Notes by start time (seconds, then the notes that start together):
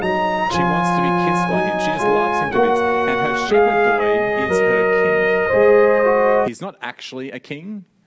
0.00 F#3 D#4 C#5 A#5
0.49 F3 F4 G#5
1.51 F#3 D#4
1.97 G#3 F4
2.51 A#3 F#4 F#5
3.48 G#3 G#4 F5
3.99 D#5
4.47 F#3 A#4
5.47 G#4 C5
5.53 G#3
6.04 F#4